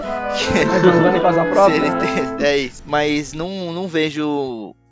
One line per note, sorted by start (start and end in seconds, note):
0.00 0.41 G#3
0.00 0.42 B3
0.00 0.64 B4
0.00 0.20 E5
0.22 0.42 D5
0.41 0.81 A3
0.41 0.62 C4
0.41 0.84 C5
0.63 0.81 E4
0.63 1.22 A4
0.81 1.21 D3
0.81 1.01 F4
0.81 1.63 B4
1.01 1.21 B3
1.22 1.61 E3
1.22 1.41 E4
1.22 1.62 G#4
1.41 1.61 D4
1.61 2.42 A2
1.61 2.42 C4
1.61 2.46 E4
1.61 2.44 A4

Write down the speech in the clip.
Em se própria, né? tem- é isso. Mas não, não vejo